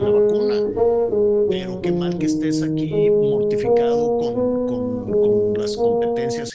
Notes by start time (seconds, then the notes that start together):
0.00 G#3
0.76 A#3
1.10 G#3
1.46 F#3
1.83 F3
2.18 D#3
2.91 G#3
3.64 A#3
4.34 B3
5.08 G#3
5.77 A#3